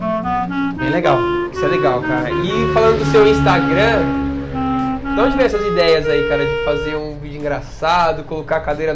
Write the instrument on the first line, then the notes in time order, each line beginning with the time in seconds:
clarinet
0.00 A3
0.22 B3
0.47 C#4
0.75 D#4
1.00 F4
1.52 F#4
1.98 D#4
2.27 F4
2.46 F#4
2.97 C#4
4.50 C4
5.00 C#4
5.49 G#4
6.00 A#4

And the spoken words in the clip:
Bem legal. Isso é legal, cara. E falando do seu Instagram, de onde vem essas ideias aí, cara, de fazer um vídeo engraçado, colocar a cadeira